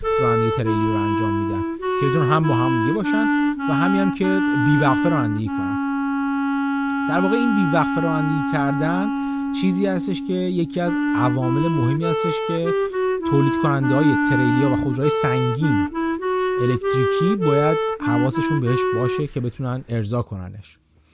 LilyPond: \new Staff \with { instrumentName = "clarinet" } { \time 4/4 \tempo 4 = 100 a'4 e'2 fis'4 | e'4 d'4 cis'4 d'4~ | d'4 cis'2.~ | cis'1~ |
cis'2 d'4 e'4 | a'4 g'8 fis'8 e'4 d'4~ | d'4 a'4 d'8 e'8 fis'4 | g'4 a'4 d'8 e'8 fis'4 | }